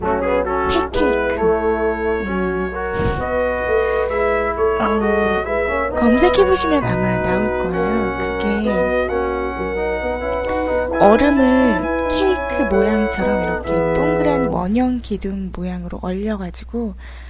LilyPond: <<
  \new Staff \with { instrumentName = "trumpet" } { \time 4/4 \tempo 4 = 132 fis'8 gis'8 a'4 b'4 cis''4~ | cis''2. dis''4~ | dis''4 e''4 cis''4 dis''4 | e''4 dis''4 cis''4 b'4~ |
b'4 fis''2 dis''4 | fis''1 | gis''4 a''4 gis''2 | fis''2 e''2 | }
  \new Staff \with { instrumentName = "horn" } { \time 4/4 cis'4 fis'4 e'2~ | e'4 fis'4 ais'4 b'4~ | b'2 a'2 | b'8 cis''8 b'4. ais'8 fis'4~ |
fis'2 ais'4 fis'4~ | fis'4 ais'4 b'2~ | b'4 cis''4 b'4 cis''4~ | cis''4 b'8 a'8 gis'2 | }
  \new Staff \with { instrumentName = "trombone" } { \time 4/4 a8 b8 cis'4 b4 a4~ | a4 cis'4 fis'2~ | fis'4 e'2 fis'4 | e'8 cis'8 dis'8 e'8 fis'4 dis'4~ |
dis'4 cis'2 b4 | cis'4. dis'4 e'8 fis'8 dis'8 | e'1~ | e'4 dis'4 b2 | }
  \new Staff \with { instrumentName = "tuba" } { \time 4/4 fis2 gis4 a4~ | a4 fis2 b4 | a4 gis4 a4 gis8 fis8 | gis8 ais8 b4 fis4 b,4 |
b4 ais4 fis4 b4 | ais4 fis4 b8 cis'8 dis'8 b8 | e'8 dis'8 cis'8 dis'8 e'8 dis'8 cis'8 b8 | a4 b4 e2 | }
>>